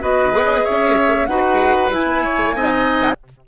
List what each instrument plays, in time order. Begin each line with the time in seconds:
0.00 bassoon B3, clarinet F#4, oboe B4, flute D#5
0.32 clarinet G#4
0.64 bassoon C#4, oboe C#5, flute E5
1.26 bassoon D#4, clarinet F#4, oboe B4, flute F#5
1.90 bassoon E4, clarinet E4, flute G#5
2.23 oboe C#5
2.54 bassoon C4, clarinet D#4, oboe D#5